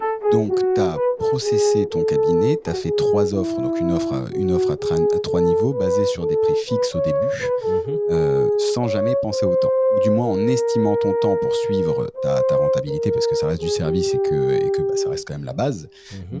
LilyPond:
\new Staff \with { instrumentName = "horn" } { \time 4/4 \tempo 4 = 126 a'8 gis'8 fis'4 b'8 a'8 gis'4 | a'4. gis'16 fis'16 gis'4 e'4~ | e'4 fis'4 gis'4 a'4 | b'4 a'4 b'8 cis''4 b'8 |
a'8 gis'2 cis''4 c''8~ | c''4. ais'2~ ais'8~ | ais'4. c''4. ais'4~ | ais'8 gis'8 g'2. | }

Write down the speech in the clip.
Donc, tu as processé ton cabinet, tu as fait trois offres, donc une offre, une offre à, trois niveaux, basée sur des prix fixes au début, mhm. euh, sans jamais penser au temps. Ou du moins en estimant ton temps pour suivre ta, rentabilité, parce que ça reste du service et que, et que bah, ça reste quand même la base. Mhm.